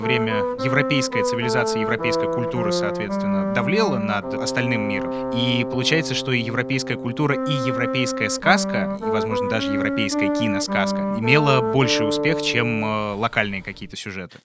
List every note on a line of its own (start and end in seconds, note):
0.00 0.27 A3
0.27 0.56 B3
0.57 1.10 C4
1.10 1.38 B3
1.40 1.96 A3
1.97 2.53 E3
2.53 3.07 F3
3.07 4.19 G3
4.20 7.27 C3
7.27 8.40 C4
8.42 8.98 G3
9.00 9.27 A3
9.27 9.54 B3
9.54 10.09 C#4
10.09 10.65 D4
10.66 11.21 G3
11.21 11.77 A3
11.78 12.90 D3